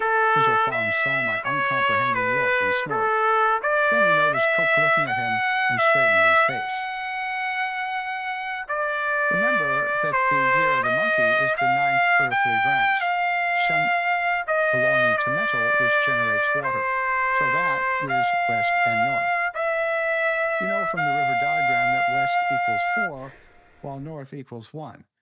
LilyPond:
\new Staff \with { instrumentName = "trumpet" } { \time 4/4 \tempo 4 = 83 a'4 e''4 cis''4 b'4 | a'4 d''4 e''4 fis''4 | e''4 fis''2. | d''2 c''4 dis''4 |
f''4 g''4 f''2 | dis''4 d''2 c''4~ | c''4 f''2 e''4~ | e''4 f''2. | }